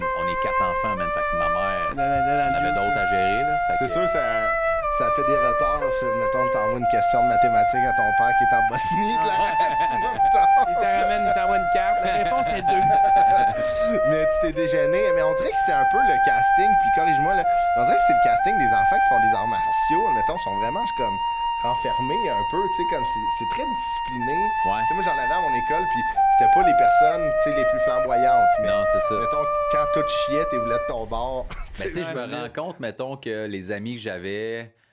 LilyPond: \new Staff \with { instrumentName = "flute" } { \time 4/4 \tempo 4 = 62 c''4 d''4 f''2 | e''4 d''4 c''4 f''4 | g''4 a''4. g''8 f''4~ | f''4 g''4 dis''4 c''4 |
g''2 f''4 g''4 | a''4 ais''2.~ | ais''4 a''2 g''8 f''8 | dis''4 f''8 dis''8 d''2 | }